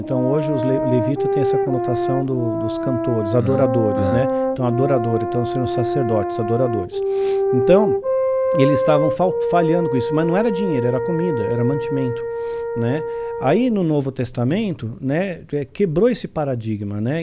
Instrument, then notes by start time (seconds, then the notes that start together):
horn
0.00 D#4
1.15 G4
1.67 F4
2.28 E4
3.42 C4
4.57 F4
6.91 G4
8.02 C5
9.21 A#4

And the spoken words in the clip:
Então hoje os le, levita tem essa conotação do- dos cantores, adoradores, é. né? Então adoradores, então sendo sacerdotes, adoradores. Então eles estavam fal- falhando com isso, mas não era dinheiro, era comida, era mantimento, né? Aí no Novo Testamento, né, é, quebrou esse paradigma, né?